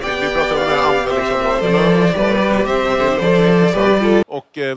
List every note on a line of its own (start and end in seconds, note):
0.00 1.08 B3
0.00 1.57 G4
0.00 1.06 D5
0.00 0.55 G5
0.56 1.09 F5
1.08 1.61 C4
1.08 2.14 C5
1.08 1.61 E5
1.57 2.14 F3
1.57 2.10 A4
1.57 2.65 D5
2.13 2.66 G3
2.13 3.19 G4
2.13 2.66 B4
2.65 3.19 C4
2.65 3.72 C5
2.65 3.18 E5
3.20 3.73 F3
3.20 3.72 A4
3.20 4.23 D5
3.72 4.23 G3
3.72 3.99 G4
3.72 3.99 B4
4.00 4.23 F4
4.00 4.23 A4